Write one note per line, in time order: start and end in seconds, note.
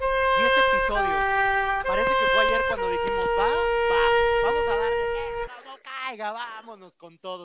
0.00 0.91 C5
0.94 1.84 G4
1.84 2.75 C5
2.76 5.48 A#4